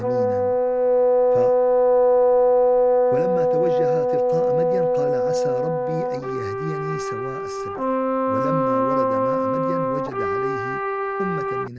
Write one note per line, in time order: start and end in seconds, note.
0.00 6.22 B3
6.22 7.77 G4
7.77 10.11 C4
10.11 11.67 G4